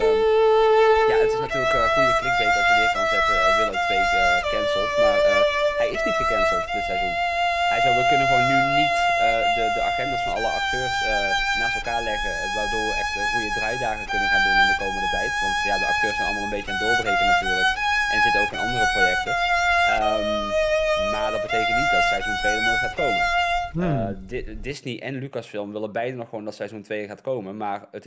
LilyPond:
\new Staff \with { instrumentName = "violin" } { \time 4/4 \tempo 4 = 81 a'2 e''4 f''4 | e''4 f''4 d''2 | e''4 f''2.~ | f''2 g''2 |
gis''2. g''4 | gis''2~ gis''8 fis''8 f''8 fis''8 | gis''4 fis''4 f''4 dis''4~ | dis''4 f''4 fis''4 f''4 | }